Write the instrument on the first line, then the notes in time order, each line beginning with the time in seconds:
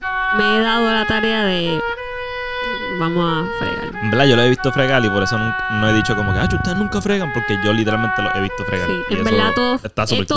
oboe
0.01 F#4
0.64 G#4
1.65 A#4
1.96 B4
3.26 A#4
3.93 G#4
4.57 F#4
7.18 G#4
7.84 F#4
8.48 B4
9.12 C#5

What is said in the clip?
me he dado la tarea de vamos a fregar. En verdad, yo lo he visto fregar y por eso nunca- no he dicho como que, ah, ustedes nunca fregan, porque yo literalmente lo he visto fregar. Sí, y en eso verdad todo, está eh, súper cool.